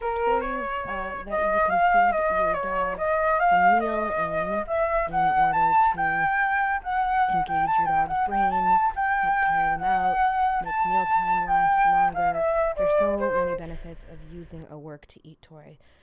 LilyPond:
\new Staff \with { instrumentName = "flute" } { \time 4/4 \tempo 4 = 141 ais'4 cis''2 dis''4 | f''4 dis''4 cis''4 dis''4 | f''4 dis''2 e''4 | fis''4 a''4 g''2 |
fis''4. g''8 a''8 g''8 fis''8 g''8 | a''4 g''2 fis''4~ | fis''4 a''2 g''4~ | g''8 f''8 e''4 d''4 c''4 | }